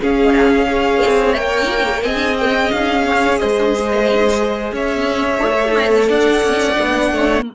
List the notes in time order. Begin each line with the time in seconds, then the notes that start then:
0.00 C#4 G#4 F5
0.67 G#4 C#5
1.04 C4
1.34 A#3 A#4 G5
2.02 C4 G#4 D#5 G#5
2.37 G5
2.71 C#4 F5
3.06 C#5
3.38 G#3 C5 D#5
4.72 C#4 C#5 E5
5.40 A3 A4
6.08 D4 D5 F#5
6.43 C#4
6.74 B3 D4
7.12 A3 C#5